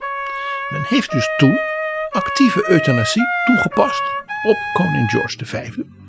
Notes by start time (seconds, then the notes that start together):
0.00 C#5
1.08 D#5
2.11 C#5
2.62 D#5
3.17 F5
3.71 C#5
4.27 G#5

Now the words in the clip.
Men heeft dus toen actieve euthanasie toegepast op koning George V.